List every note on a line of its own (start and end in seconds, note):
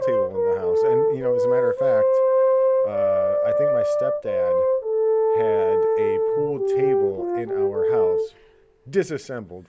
0.00 0.29 C5
0.33 0.59 A#4
0.59 1.17 A4
1.19 1.76 B4
1.76 2.91 C5
2.91 4.22 D5
4.24 4.82 C5
4.82 6.56 A4
6.56 7.14 G4
7.17 7.46 F4
7.46 7.73 G4
7.73 8.31 A4